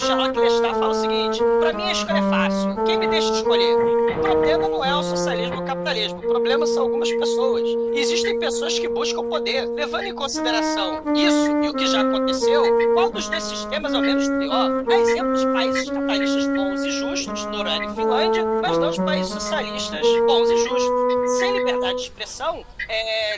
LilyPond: \new Staff \with { instrumentName = "bassoon" } { \time 4/4 \tempo 4 = 87 c'8 ais8 a4 ais8 gis8 g4 | a4 ais4 dis4 f4~ | f4 ais2.~ | ais2. dis'4 |
d'4 c'4 ais4 gis4 | cis'4 c'8 ais8 c'4 cis'4~ | cis'4 gis4 a4 e8 fis8 | gis4 ais4 b2 | }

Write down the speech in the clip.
Sherlock Lestat fala o seguinte, pra mim a escolha é fácil, quem me deixa escolher? O problema não é o socialismo ou o capitalismo, o problema são algumas pessoas. Existem pessoas que buscam poder. Levando em consideração isso e o que já aconteceu, qual dos dois sistemas é o menos pior? Há exemplos de países capitalistas bons e justos, Noruega e Finlândia, mas não de países socialistas bons e justos. Sem liberdade de expressão, é